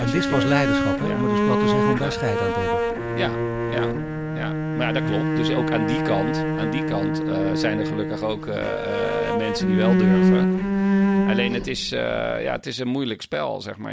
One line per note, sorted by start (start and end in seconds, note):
0.00 0.98 C#4
0.99 1.97 G#3
1.98 2.96 A#3
2.97 3.94 A#2
3.94 8.61 D#3
8.64 9.59 A#3
9.59 10.57 F#3
10.61 11.59 G3